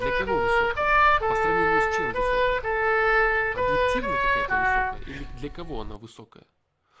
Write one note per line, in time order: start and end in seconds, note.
0.00 0.23 B4
0.26 0.73 A#4
0.76 1.20 D5
1.20 2.14 A4
2.14 2.61 B4
2.63 3.56 A4
3.56 4.01 B4
4.01 4.48 C#5
4.48 4.95 F#4